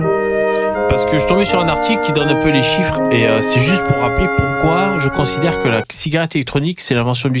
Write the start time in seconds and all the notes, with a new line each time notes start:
0.00 G3 D#4 A#4 D#5
0.72 G#3 C5 F5
1.46 A#3 D4 A#4
2.19 D#3 D#4 G5
2.93 C4 G#4 D#5
3.64 C#4 F5
4.41 C#3
5.12 F#3 A#4 F#5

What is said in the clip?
nous. Parce que je suis tombé sur un article qui donne un peu les chiffres et euh, c'est juste pour rappeler pourquoi je considère que la cigarette électronique c'est l'invention du